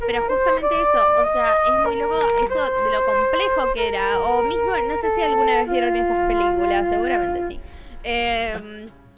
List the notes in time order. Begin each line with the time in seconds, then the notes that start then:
0.00 A#4
0.28 C5
0.61 D5
1.23 D#5
1.84 A#4
2.49 C5
3.76 A#4
5.02 A4
5.66 F4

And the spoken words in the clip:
pero justamente eso, o sea, es muy loco eso de lo complejo que era, o mismo, no sé si alguna vez vieron esas películas, seguramente sí. Eh,